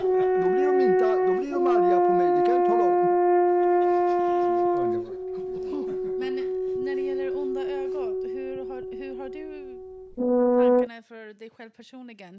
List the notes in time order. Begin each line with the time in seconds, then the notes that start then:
0.00 F#4
1.50 F4
5.07 F#4
10.17 B3